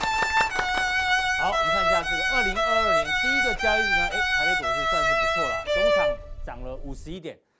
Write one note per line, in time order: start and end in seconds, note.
0.00 0.49 A5
0.49 1.52 F#5
1.52 2.02 E5
2.02 2.54 F#5
2.55 3.04 E5
3.04 3.56 F#5
3.58 4.10 G5
4.11 4.62 F#5
4.62 5.65 E5
5.66 6.17 D5